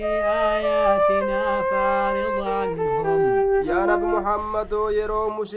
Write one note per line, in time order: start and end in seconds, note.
0.00 0.61 D#5
0.62 1.20 D5
1.20 2.42 C5
2.44 2.75 A#4
2.76 3.03 A4
3.03 3.64 G4
3.65 4.26 F4